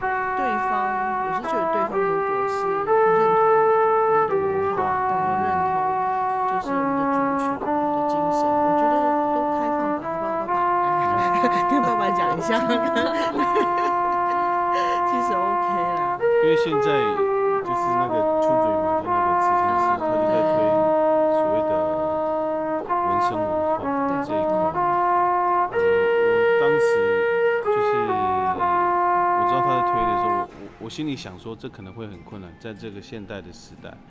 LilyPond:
\new Staff \with { instrumentName = "trombone" } { \time 4/4 \tempo 4 = 63 fis'4. e'8 g'4 a'4~ | a'8 g'8 fis'2 cis'4 | d'2~ d'8 e'8 f'4~ | f'4 e'4 f'2~ |
f'4 ais'8 gis'8 g'8 f'8 dis'4 | f'4 dis'2. | f'8 dis'8 cis'8 dis'8 f'4 ais'4~ | ais'4 gis'8 fis'8 f'2 | }